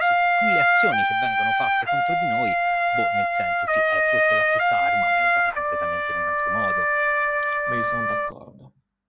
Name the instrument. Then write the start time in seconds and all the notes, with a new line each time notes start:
trumpet
0.00 F5
0.92 G5
1.86 F5
3.67 D#5
4.59 F5
5.55 D5